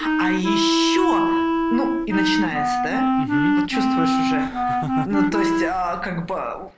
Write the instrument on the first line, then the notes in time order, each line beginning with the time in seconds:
clarinet
0.00 D#4
0.41 E4
2.07 D#4
2.50 B3
2.89 C4
3.26 D4
3.70 C4
4.51 B3
4.85 C4
5.10 D4
5.30 E4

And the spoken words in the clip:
а еще ну, и начинается, да? Угу. Вот чувствуешь уже. Ну, то есть, а, как бы...